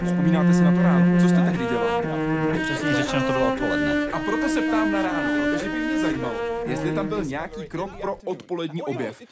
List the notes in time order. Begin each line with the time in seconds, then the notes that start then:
0.00 F3
1.55 A#3
2.03 D#3
2.56 D#4
2.81 D4
3.06 C4
3.58 D4
4.11 D#4
5.09 D4
5.63 D#4
6.15 A#3
6.65 D#3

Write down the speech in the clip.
Vzpomínáte si na to ráno? Co jste tehdy dělal? Přesně řečeno, to bylo odpoledne. A proto se ptám na ráno, protože by mě zajímalo, jestli tam byl nějaký krok pro odpolední objev.